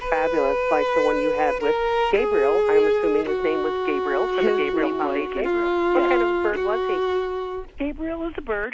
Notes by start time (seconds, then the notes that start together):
0.00 B4
1.60 A#4
2.16 G#4
3.26 F#4
5.43 F4
6.55 F#4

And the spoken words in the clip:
fabulous, like the one you had with Gabriel. I'm assuming his name was Gabriel for his the Gabriel name Foundation. Was Gabriel. Yes. What kind of a bird was he? Gabriel is a bird